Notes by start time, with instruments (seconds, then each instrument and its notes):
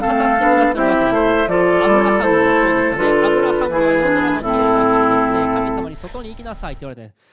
0.00 bassoon A3, clarinet C4, oboe A4, flute F5
0.38 bassoon B3, clarinet D4
0.73 bassoon C4, clarinet E4, oboe G4, flute E5
1.10 bassoon A3, oboe C5
1.47 bassoon F3, clarinet F4, oboe A4, flute D5
1.86 bassoon G3
2.21 bassoon A3, clarinet E4, flute C5
2.95 bassoon D3, clarinet F4, flute B4
3.68 bassoon E3, clarinet E4, oboe G#4
4.03 clarinet D4
4.40 bassoon A2, clarinet C4, oboe E4, flute A4